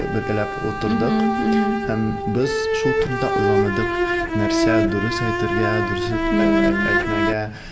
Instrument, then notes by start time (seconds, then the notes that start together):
cello
0.00 G4
2.43 A4
3.04 G4
3.66 F4
4.28 E4
4.88 F4
6.11 E4
6.72 F4
7.02 E4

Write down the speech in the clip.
бергәләп утырдык, һәм без шул турында уйламадык. Нәрсә дөрес әйтергә, дөрес ә- ә- әйтмәгә,